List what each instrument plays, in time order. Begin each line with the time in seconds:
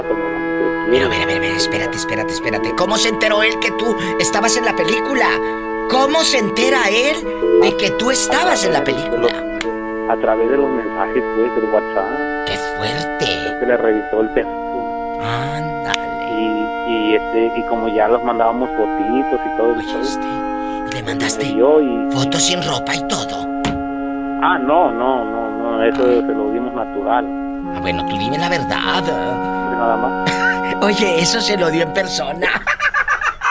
0.00 bassoon E3, clarinet E4, oboe G#4, flute B4
2.40 bassoon A3, oboe A4, flute C#5
7.21 bassoon G#3, oboe B4, flute B4
8.44 flute E5
9.61 bassoon A3, oboe A4, flute C#5
12.01 clarinet D4, bassoon D4, flute F#5
14.41 bassoon A#3, oboe A#4, flute F5
18.59 bassoon D#4, clarinet D#4, flute G5
19.82 bassoon C4, oboe G#4, flute G#5
21.01 bassoon C#4, clarinet C#4, flute F5
23.41 bassoon C#3
24.62 bassoon C#4
27.62 bassoon F3, flute G#5
28.82 bassoon F#3, oboe A#4, flute F#5